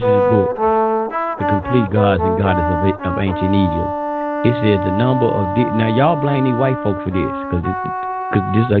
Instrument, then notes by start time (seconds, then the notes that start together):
trombone
0.00 B3
0.56 A3
1.10 E4
1.38 D4
1.62 C#4
1.93 B3
2.16 A3
2.45 D4
2.98 C#4
3.30 D4
7.10 C#4
7.63 F#4